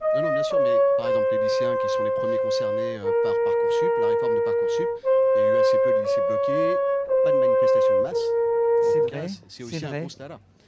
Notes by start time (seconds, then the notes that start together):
0.00 D#5
0.51 C#5
1.02 C5
3.03 A#4
5.03 C5
6.03 C#5
7.07 C5
8.11 A#4